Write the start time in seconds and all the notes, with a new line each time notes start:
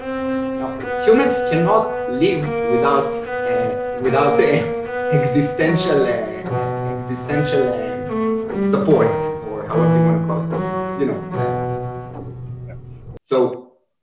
0.00 C4
0.81 B3
2.44 A#3
3.25 B3
4.07 A#3
4.86 B3
5.66 F#3
6.49 B2
7.29 B3
8.09 A3
8.52 G3
8.91 D#3
9.71 E3
10.55 F#3
11.35 B2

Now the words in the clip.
You know, humans cannot live without, uh, without uh, existential, uh, uh, existential um, support, or however you want to call it. This is, you know, that. Yeah. So